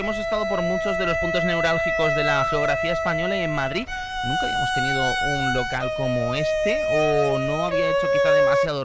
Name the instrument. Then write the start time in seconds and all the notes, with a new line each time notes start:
violin
0.00 E5
3.86 F#5
5.80 D#5
7.71 C#5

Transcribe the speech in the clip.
hemos estado por muchos de los puntos neurálgicos de la geografía española y en Madrid nunca habíamos tenido un local como este o no había hecho quizá demasiado